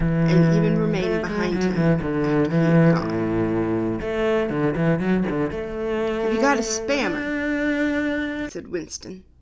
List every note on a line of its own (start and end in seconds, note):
0.00 0.98 E3
1.01 1.26 A3
1.27 1.52 G#3
1.53 1.75 F#3
1.75 2.00 E3
2.02 2.50 D3
2.50 3.00 E3
3.00 4.00 A2
4.00 4.49 A3
4.49 4.74 D3
4.76 4.99 E3
4.99 5.24 F#3
5.29 5.50 D3
5.50 7.00 A3
7.00 8.49 D4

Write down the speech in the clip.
and even remained behind him after he had gone. Have you got a spammer? said Winston,